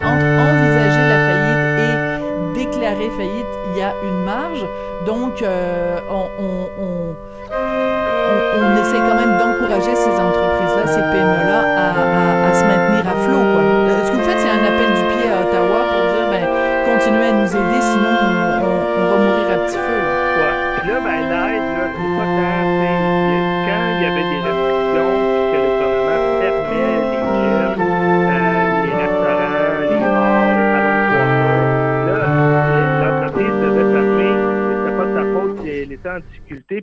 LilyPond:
<<
  \new Staff \with { instrumentName = "clarinet" } { \time 4/4 \tempo 4 = 54 fis''2 d''2~ | d''2~ d''8. dis''4 f''16~ | f''8. d''4 g''4 f''4 dis''16~ | dis''4.~ dis''16 d''4 c''4 f''16~ |
f''8. d''4 g''2 a''16~ | a''2 e''2~ | e''4 a''4 d''4 c''8 ais'8 | a'2 g'2 | }
  \new Staff \with { instrumentName = "oboe" } { \time 4/4 a'2 b'2~ | b'2~ b'8. c''4~ c''16~ | c''8. ais'2 a'4 ais'16~ | ais'8. c''4 ais'4 g'4 c''16~ |
c''8. ais'4 d''4 c''4~ c''16~ | c''1~ | c''8 ais'8 a'2 g'4~ | g'4 fis'4 d'2 | }
  \new Staff \with { instrumentName = "horn" } { \time 4/4 d'2. g'4~ | g'2.~ g'8. f'16~ | f'4.~ f'16 dis'8 d'8 c'4 g'16~ | g'8. f'2 e'4 f'16~ |
f'2~ f'8. e'4 f'16~ | f'2 g'2 | c'4 f'8 e'8 d'2 | dis'4 d'8 c'8 ais2 | }
  \new Staff \with { instrumentName = "double bass" } { \time 4/4 d2 g2~ | g2~ g8. c'8 ais8 a16~ | a8. ais4 dis4 f4 g16~ | g8. a4 ais2 a16~ |
a8. ais4 b4 c'4 f16~ | f2 c'4. ais8 | a8 g8 f4 fis4 g4 | c4 d4 g2 | }
>>